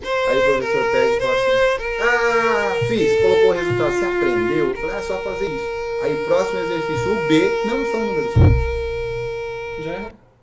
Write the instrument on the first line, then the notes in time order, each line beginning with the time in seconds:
violin
0.04 C5
0.60 A#4
1.19 C5
1.78 A#4
2.97 A4
3.55 F4
4.75 A#4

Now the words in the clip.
Aí o professor pega e fala assim: Ah, fiz, colocou o resultado, você aprendeu? Eu falei: Ah, é só fazer isso. Aí o próximo exercício, o B, não são números primos. Já errou.